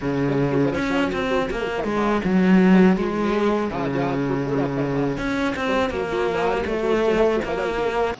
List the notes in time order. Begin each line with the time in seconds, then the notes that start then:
0.00 C#3
0.74 C#4
1.12 C4
1.50 A#3
1.84 G#3
2.24 F#3
2.96 G#3
3.71 C#3
5.17 C#4
5.56 C4
5.90 A#3
6.65 A3
7.44 A#3